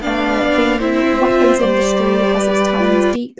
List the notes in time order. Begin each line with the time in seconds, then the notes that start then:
0.00 B3 D4 D5 F5
0.78 C4 E4 C5 E5
1.18 F4
1.59 G3 G4 D5
2.36 B4
2.77 F4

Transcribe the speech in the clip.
Uh, the weapons industry has its talons deep